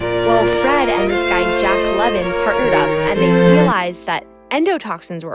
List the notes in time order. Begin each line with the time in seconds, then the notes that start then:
0.00 A#2 F4 A#4 D5
0.54 A#3
0.83 D#5
1.08 A3 C5 F5
1.66 D#5
2.20 A#3 A#4 C#5
2.61 D#3 F#4
2.88 D#4
3.13 F3 C4 A4 C5
3.45 C#4
3.58 D#4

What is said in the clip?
Well, Fred and this guy, Jack Levin, partnered up and they realized that endotoxins were